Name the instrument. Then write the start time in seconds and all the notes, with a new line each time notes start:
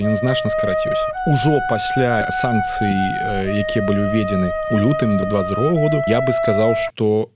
flute
0.00 D#5
1.12 F#5
3.44 D#5
5.74 E5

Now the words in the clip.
ён значна скараціўся. Ужо пасля санкцый якія былі ўведзены у лютым до 22 году я бы сказаў что